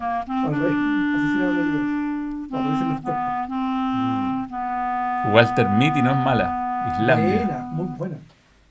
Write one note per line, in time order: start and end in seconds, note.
0.00 0.24 A#3
0.26 0.50 C4
0.50 2.49 D4
2.49 2.99 C4
3.02 3.47 B3
3.47 4.47 C4
4.49 7.99 B3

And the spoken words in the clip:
O al revés, asesina cuando llueve. O aparecen los cuerpos. Mm. Walter Mitty no es mala. Islandia. Buena, muy buena.